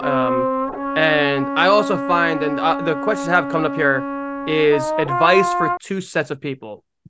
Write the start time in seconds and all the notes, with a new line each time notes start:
0.00 C4
0.73 C#4
4.70 D#4
5.07 F4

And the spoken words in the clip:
Um, and I also find, and uh, the questions I have coming up here is advice for two sets of people